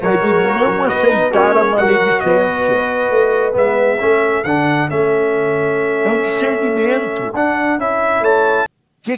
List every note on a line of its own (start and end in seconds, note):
0.01 0.21 F#3
0.01 1.08 F#4
0.01 0.87 A#4
0.01 0.87 C#5
0.21 0.43 G#3
0.43 0.66 A#3
0.66 0.88 F#3
0.87 1.33 B3
0.87 1.31 B4
0.87 1.32 D#5
1.08 1.30 D#4
1.31 1.78 A#3
1.31 1.77 C#4
1.31 1.53 F#4
1.31 1.76 C#5
1.54 1.77 G#4
1.77 2.23 F#3
1.77 3.52 F#4
1.77 2.24 A#4
1.77 2.20 F#5
2.20 3.10 B3
2.20 4.00 B4
2.20 3.53 D#5
3.10 3.55 A3
3.52 4.00 G#3
3.52 3.97 B3
3.52 4.44 E5
3.99 4.44 A3
3.99 4.44 C#4
3.99 8.22 A4
4.44 4.89 D3
4.44 4.89 D4
4.44 4.88 F#5
4.89 7.34 A3
4.89 7.33 C#4
4.89 7.34 E5
7.34 7.78 D4
7.34 7.79 D4
7.34 7.79 F#5
7.78 8.21 C#4
7.78 8.66 E4
7.78 8.24 E5
8.21 8.65 A3
8.21 8.66 C#5
8.21 8.66 A5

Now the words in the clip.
é de não aceitar a maledicência. É um discernimento que,